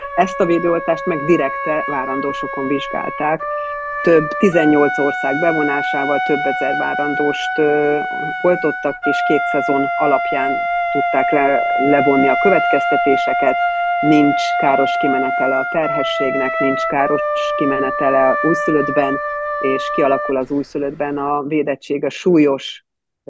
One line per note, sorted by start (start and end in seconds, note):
0.00 3.39 C#5
3.39 4.51 D5
4.51 9.02 F#5
9.02 15.81 F5
15.82 16.95 E5
16.98 20.37 D5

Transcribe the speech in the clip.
Ezt a védőoltást meg direkte várandósokon vizsgálták, több 18 ország bevonásával több ezer várandóst oltottak, és két szezon alapján tudták le, levonni a következtetéseket, nincs káros kimenetele a terhességnek, nincs káros kimenetele újszülöttben, és kialakul az újszülöttben a védettség a súlyos